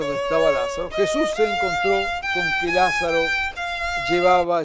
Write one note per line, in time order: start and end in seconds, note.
0.01 0.89 C#5
0.91 1.35 D#5
1.35 2.22 F5
2.22 2.66 G5
2.66 3.08 G#5
3.08 3.52 G5
3.56 4.44 F5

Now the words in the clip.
donde estaba Lázaro, Jesús se encontró con que Lázaro llevaba